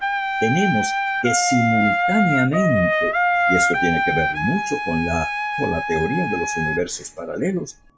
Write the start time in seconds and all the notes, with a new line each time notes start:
0.00 G5
1.24 F5
2.52 D#5
3.13 F5
3.74 G5
4.34 G#5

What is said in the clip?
tenemos que simultáneamente, y esto tiene que ver mucho con la, con la teoría de los universos paralelos,